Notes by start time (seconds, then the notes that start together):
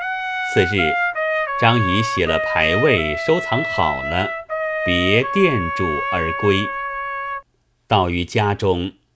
0.00 F#5
0.76 F5
1.14 D#5
1.46 C#5
2.26 D#5
2.97 E5
4.49 D#5
5.21 C#5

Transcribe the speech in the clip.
次日，张仪写了牌位，收藏好了，别店主而归。到于家中，